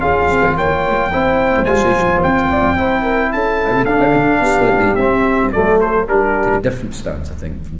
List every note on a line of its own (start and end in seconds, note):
0.00 0.29 C#4
0.00 1.10 F4
0.00 0.56 G#4
0.00 0.55 F5
0.29 0.56 C4
0.56 1.11 A#3
0.56 1.11 C#5
0.56 1.64 G5
1.12 1.66 C4
1.12 1.66 E4
1.12 2.49 C5
1.64 1.94 G3
1.64 2.76 F4
1.64 2.19 G#5
1.97 2.23 F3
2.22 3.33 C4
2.22 3.32 G5
2.49 2.77 D5
2.76 3.86 E4
2.76 3.02 C5
3.02 3.29 A#4
3.32 3.86 C#4
3.32 4.41 A4
3.32 3.85 A5
3.85 4.40 D4
3.85 4.98 D4
3.85 4.95 F5
4.40 4.95 B3
4.40 5.51 G4
4.95 5.51 C4
4.95 5.53 C4
4.95 5.50 E5
5.51 6.07 F#3
5.51 6.08 A3
5.51 6.08 A4
5.51 5.79 D5
5.80 6.07 C5
6.07 6.62 G3
6.07 6.63 D4
6.07 6.67 G4
6.07 6.63 A#4